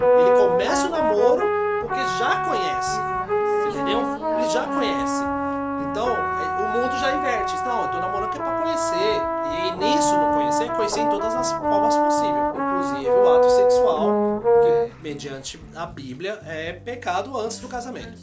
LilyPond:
\new Staff \with { instrumentName = "trombone" } { \time 4/4 \tempo 4 = 129 b4. cis'8 dis'8 b8 gis'4 | fis'2. gis'4 | cis'4 dis'4 cis'2~ | cis'4 fis'2.~ |
fis'2 e'2~ | e'4 d'2 e'8 d'8 | e'4 d'2 cis'4 | b2 gis4 ais4 | }